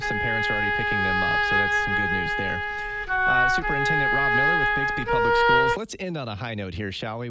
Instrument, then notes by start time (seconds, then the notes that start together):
oboe
0.00 G#4
3.07 F#4
3.62 G#4
5.06 A#4